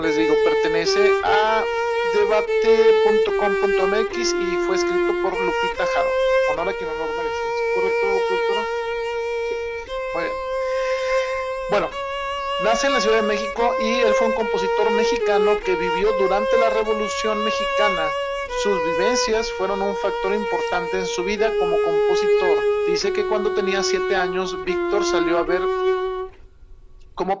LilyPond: \new Staff \with { instrumentName = "violin" } { \time 4/4 \tempo 4 = 73 a'4 g'8 a'16 ais'4~ ais'16 a'4 | g'4 f'4. ais'8 c''4 | ais'1 | c''2~ c''8 cis''4.~ |
cis''8 c''4 ais'4 gis'8 ais'8 c''8~ | c''8 cis''2 b'4 ais'8~ | ais'2 gis'2 | fis'2 f'4 fis'4 | }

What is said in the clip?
les digo, pertenece a debate.com.mx y fue escrito por Lupita Jaro. Honor a quien honor merece. ¿Es correcto, productora? Sí. Muy bien. Bueno, nace en la Ciudad de México y él fue un compositor mexicano que vivió durante la Revolución Mexicana. Sus vivencias fueron un factor importante en su vida como compositor. Dice que cuando tenía siete años, Víctor salió a ver cómo